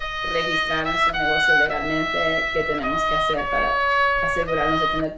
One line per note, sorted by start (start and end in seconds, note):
0.00 0.84 D#5
0.84 1.12 E5
1.13 1.69 F#5
1.69 2.81 E5
2.81 3.36 D#5
3.36 4.46 C#5
4.46 5.02 D#5